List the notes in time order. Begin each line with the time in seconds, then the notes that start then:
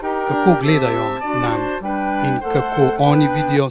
0.00 D#4 G4 A#4 G5
0.29 D4
0.61 C4 E5 A5
1.20 D4 F#4 D5
1.51 C5
1.80 G3 D4 B4 G5
2.40 A3 A4 C5 F#5
2.99 B3 D4 B4 G5